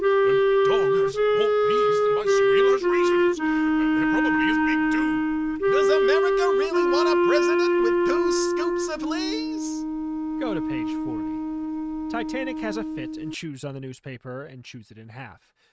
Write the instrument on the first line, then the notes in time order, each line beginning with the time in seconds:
clarinet
0.00 G4
1.13 G#4
2.23 G4
2.79 F4
3.36 D#4
5.59 G4
6.70 F4
8.92 D#4